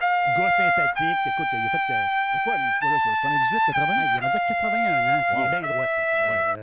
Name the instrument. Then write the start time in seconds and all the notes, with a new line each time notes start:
trumpet
0.00 F5
0.95 G5
2.81 A5
3.72 G5
4.21 F5
5.62 E5